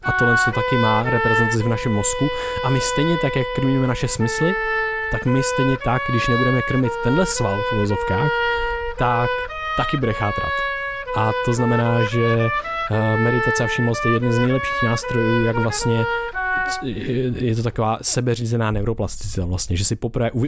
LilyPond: \new Staff \with { instrumentName = "oboe" } { \time 4/4 \tempo 4 = 114 fis'4 b'4 a'4 b'4~ | b'1 | a'2 b'4 cis''4~ | cis''4 ais'4 b'4 ais'4~ |
ais'4 b'4 dis''4 cis''4~ | cis''4 b'4 a'8 b'8 cis''8 d''8 | e''8 a'2 d''8 b'8 cis''8~ | cis''8 b'4 ais'16 gis'16 ais'4 fis'4 | }